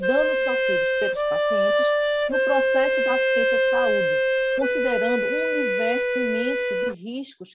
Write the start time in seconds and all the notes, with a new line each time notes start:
0.00 C5
1.15 D5
2.30 C5
4.60 B4